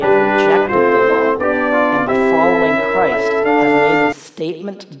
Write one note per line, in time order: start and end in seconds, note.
0.00 0.70 G3
0.00 0.69 D4
0.00 0.68 G4
0.00 0.68 B4
0.68 1.38 A3
0.68 1.39 C4
0.68 1.02 F4
0.68 1.37 C5
1.02 1.37 E4
1.38 2.07 B3
1.38 2.06 D4
1.38 1.72 G4
1.38 2.07 D5
1.72 2.07 F4
2.06 2.75 C4
2.06 3.45 E4
2.06 2.40 G4
2.06 3.45 E5
2.40 2.74 A4
2.75 3.44 C#4
2.75 3.12 A#4
3.12 4.12 A4
3.44 4.12 D4
3.44 4.12 F5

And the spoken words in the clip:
have rejected the law, and by following Christ, have made the statement